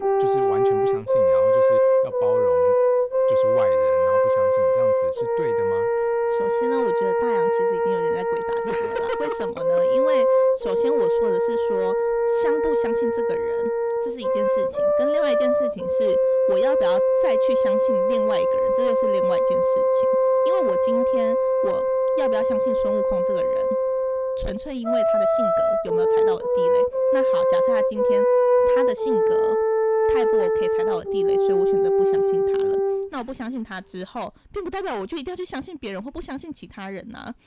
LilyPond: \new Staff \with { instrumentName = "horn" } { \time 4/4 \tempo 4 = 58 g'4 c''4 b'4 c''4~ | c''4 ais'2.~ | ais'4~ ais'16 c''4 ais'4.~ ais'16~ | ais'4.~ ais'16 c''8 d''4 c''8.~ |
c''1~ | c''1 | e''4 a'8 b'8 c''4 b'4 | a'2 g'2 | }